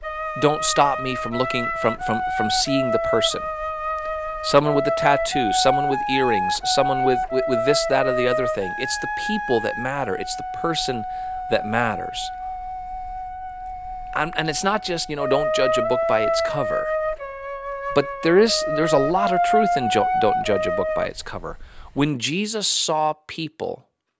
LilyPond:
\new Staff \with { instrumentName = "flute" } { \time 4/4 \tempo 4 = 91 dis''2 e''4 fis''4 | e''4 dis''2 e''4 | fis''4 gis''4 fis''4 e''4 | dis''4 gis''2 fis''4~ |
fis''1~ | fis''2. dis''4 | e''4 dis''4 cis''2 | dis''4 f''4 fis''4 dis''4 | }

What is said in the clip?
don't stop me from looking from from from seeing the person someone with a tattoo, someone with earrings, someone with, with, with this, that, or the other thing. It's the people that matter, it's the person that matters. And, and it's not just, you know, don't judge a book by its cover. But there is there's a lot of truth in jo- don't judge a book by its cover. When Jesus saw people,